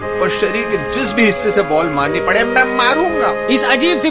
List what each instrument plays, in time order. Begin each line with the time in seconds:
0.00 tuba G#3, trombone G#4, horn C5, trumpet D#5
1.02 tuba C#4, horn C#5, trumpet F5
2.03 tuba G3, trombone A#4, trumpet D#5
3.05 tuba G#3, trombone G#4, horn C5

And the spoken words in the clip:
पर शरीर के जिस भी हिस्से से बॉल मारनी पड़े मैं मारूँगा। इस अजीब सी